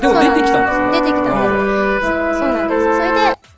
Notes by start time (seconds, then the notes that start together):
0.00 A#3 C#4 F#4 F#5
0.65 B3 D4 D5
1.31 G3 G4 B4
2.01 G#3 E4 E5
2.69 A3 A4 C5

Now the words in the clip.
でも出てきたんですね。出てきたんです。そうなんです。それで